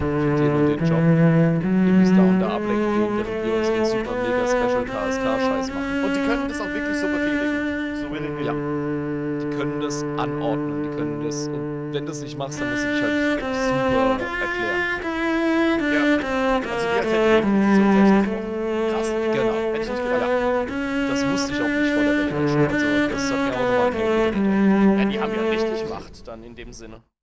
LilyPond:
\new Staff \with { instrumentName = "cello" } { \time 4/4 \tempo 4 = 74 d4 e4 fis4 gis4 | a4 b4 c'4 cis'4 | d'2 d2~ | d2.~ d8 d'8~ |
d'8 c'4 f'4 e'4 d'8 | c'8 ais8 a8 g4 a4.~ | a8 b4 cis'4 d'4 d8 | d'8 cis'8 b8 a8 g4 a4 | }